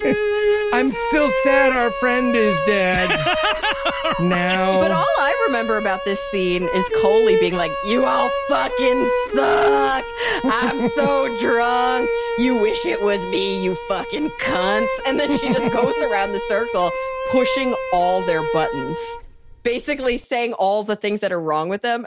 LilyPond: \new Staff \with { instrumentName = "violin" } { \time 4/4 \tempo 4 = 100 gis'4. ais'8 c''4 cis''4~ | cis''4 dis''4 cis''2~ | cis''2. b'8 a'8~ | a'8 cis''2 b'4 gis'8~ |
gis'8 ais'2.~ ais'8~ | ais'1 | c''4 ais'2. | c''2 ais'2 | }